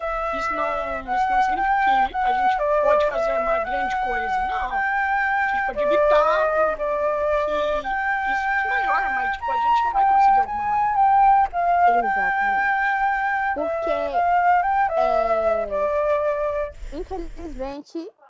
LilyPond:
\new Staff \with { instrumentName = "flute" } { \time 4/4 \tempo 4 = 115 e''2 fis''4 g''4 | fis''4 d''4 e''4 fis''4~ | fis''4 g''2 d''4 | dis''4 d''2 g''4~ |
g''2 ais''4 g''4 | gis''4 g''4 f''4 g''4~ | g''2 e''4 f''4 | g''8 e''4. d''2 | }